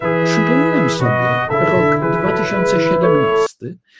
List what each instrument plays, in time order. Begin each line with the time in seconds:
0.00 tuba E3, trombone G#4, horn B4, trumpet E5
0.99 tuba B2, trombone F#4, trumpet D#5
1.48 tuba C#3, trombone E4, horn A4, trumpet E5
1.76 tuba D3
2.00 tuba E3, horn G#4, trumpet B4
2.24 tuba F#3, horn A4
2.50 tuba G#3, horn B4
2.74 tuba E3
3.01 tuba A3, trumpet C#5
3.27 horn A4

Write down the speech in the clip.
Przypominam sobie rok 2017,